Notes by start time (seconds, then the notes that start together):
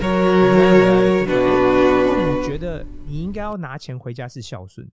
0.00 F#3 F#4 A#4 C#5
1.25 B2 D4 F#4 B4